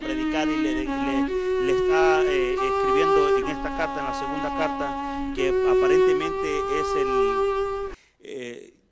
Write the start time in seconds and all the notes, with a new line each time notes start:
0.01 D#4
0.85 C#4
1.28 F#4
2.56 G4
3.42 C#4
5.36 F#4
6.19 G4